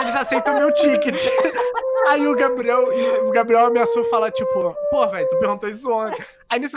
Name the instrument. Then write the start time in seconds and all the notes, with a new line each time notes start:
horn
0.00 F5
0.25 E5
0.45 D5
1.11 C5
1.52 B4
1.78 C5
2.18 B4
2.63 C5
3.45 A#4
4.31 C5
4.74 D5
5.16 C5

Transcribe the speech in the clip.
eles aceitam o meu ticket. Aí o Gabriel, e o Gabriel ameaçou falar, tipo, pô, velho, tu perguntou isso ontem. Aí nisso